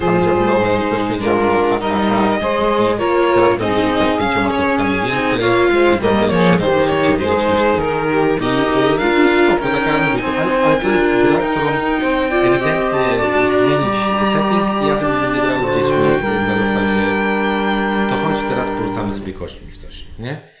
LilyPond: <<
  \new Staff \with { instrumentName = "violin" } { \time 4/4 \tempo 4 = 100 c''2 ais'4 dis''4~ | dis''4 cis''4 dis''4 f''8 cis''8 | gis''4 f''4 dis''8 cis''8 c''8 cis''8 | c''4 ais'4 dis''4 f''4 |
g''4 gis''2 g''4~ | g''4. a''4 ais''4.~ | ais''4 a''4. g''4.~ | g''1 | }
  \new Staff \with { instrumentName = "saxophone" } { \time 4/4 gis'2 f'4 ais'4 | c''4 ais'4 gis'2~ | gis'4 cis''8 c''8 ais'8 gis'8 g'4 | gis'4. g'8 ais'2~ |
ais'4 c''4 ais'2 | c''8 d''8 dis''4 d''2~ | d''2 c''4 ais'4~ | ais'1 | }
  \new Staff \with { instrumentName = "viola" } { \time 4/4 f'4 dis'4 d'4 dis'4 | gis'4 f'4 dis'4 cis'4~ | cis'8 dis'8 f'4 ais4 dis'4~ | dis'2 g'4 f'4 |
dis'2 f'4 dis'4~ | dis'8 f'8 g'4 fis'4 g'4~ | g'2 fis'4 d'4~ | d'1 | }
  \new Staff \with { instrumentName = "cello" } { \time 4/4 f8 g8 gis2 g4 | gis4 ais4 c'4 cis'4~ | cis'8 c'8 ais8 gis8 g8 f8 dis4 | gis4 dis4 dis'4 d'4 |
cis'4 c'4 d'4 dis'4 | c'2 d'4 g4~ | g4 d'4 d4 g4~ | g1 | }
>>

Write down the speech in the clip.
tam dziabnąłem, ktoś mnie dziabnął, ha, ha, ha, hi, hi, hi. Teraz będę rzucać pięcioma kostkami więcej i będę trzy razy szybciej biegać niż ty. I, y, i to jest spoko, taka mówię, to, ale, ale to jest gra, którą ewidentnie zmienić setting i ja sobie będę grał z dziećmi y, na zasadzie to chodź teraz porzucamy sobie kośćmi w coś, nie?